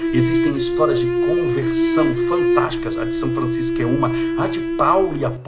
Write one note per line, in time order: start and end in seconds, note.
0.00 0.54 E4
0.54 1.61 F4
1.61 2.14 E4
2.14 2.67 F4
2.70 5.36 E4